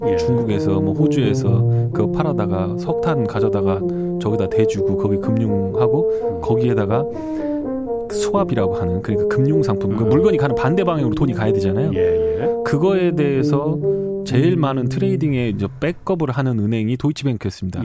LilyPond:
\new Staff \with { instrumentName = "tuba" } { \time 4/4 \tempo 4 = 126 ais4 dis4 d8 c8 ais,4 | f2 ais4 g4 | f4 ais8 a8 g4 c'8 ais8 | a4 ais8 a8 g8 ais8 dis'8 d'8 |
c'8 ais8 gis8 f8 ais4 gis4 | g4 a4 ais4 dis8 f8 | g4 a4 ais4 f4 | d4 g4 c2 | }